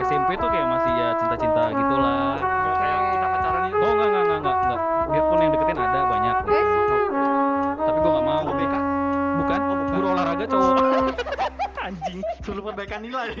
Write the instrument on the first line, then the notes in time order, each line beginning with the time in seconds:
trombone
0.00 F#4
0.38 E4
1.38 D#4
1.70 C#4
2.41 F#4
3.72 G#4
4.43 F#4
4.74 E4
5.08 D#4
5.76 F#4
6.47 G#4
7.10 C#4
7.77 D#4
8.49 C#4
10.47 C4